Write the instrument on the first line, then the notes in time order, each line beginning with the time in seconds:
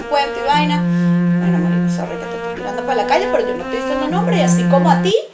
cello
0.00 A#3
0.52 F3
2.05 A#3
2.58 B3
3.61 C4
4.10 F3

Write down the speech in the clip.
un cuento y vaina? Bueno, marico, sorry que te estoy tirando para la calle, pero yo no estoy diciendo nombre y así como a ti,